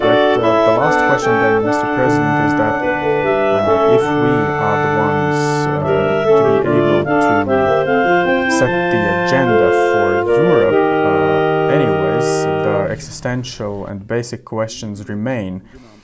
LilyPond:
<<
  \new Staff \with { instrumentName = "clarinet" } { \time 4/4 \tempo 4 = 149 d''4 e''4 fis''4 g''4 | fis''1 | e''2 fis''2~ | fis''2~ fis''8 e''4.~ |
e''8 d''4 f''4 e''4 f''8~ | f''8 g''4 a''2 f''8~ | f''4. d''4 dis''4.~ | dis''1 | }
  \new Staff \with { instrumentName = "clarinet" } { \time 4/4 a'1~ | a'2. b'4~ | b'4 a'2.~ | a'2~ a'8 ais'4 a'8 |
g'8 f'4 a'4 c''4.~ | c''1~ | c''4. ais'2~ ais'8~ | ais'1 | }
  \new Staff \with { instrumentName = "saxophone" } { \time 4/4 fis'4 e'4 d'4 cis'4 | d'1~ | d'4 cis'4 d'2~ | d'2.~ d'8 cis'8~ |
cis'8 a4 d'4 g'4 c'8 | f'4 e'8 f'2~ f'8~ | f'2~ f'8 g'4.~ | g'1 | }
  \new Staff \with { instrumentName = "tuba" } { \time 4/4 d'4 cis'4 b4 a4 | d'4 d4 d'8 cis'8 b8 a8 | g4 a4 d2~ | d2~ d8 g4 a8~ |
a8 d4 d'4 c'8 ais8 a8 | f8 c'4 f2 a8~ | a4. ais4 dis4.~ | dis1 | }
>>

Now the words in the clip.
But uh, the last question, then, Mr. President, is that uh, if we are the ones uh, to be able to set the agenda for Europe, uh, anyways, the existential and basic questions remain.